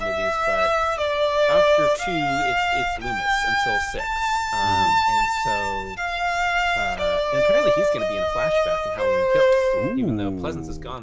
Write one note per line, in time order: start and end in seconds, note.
0.00 0.97 E5
0.97 1.97 D5
1.98 2.98 F5
3.00 3.98 G5
3.98 5.96 A5
5.96 6.96 F5
6.98 7.98 D5
7.98 8.98 D#5
8.98 9.98 C5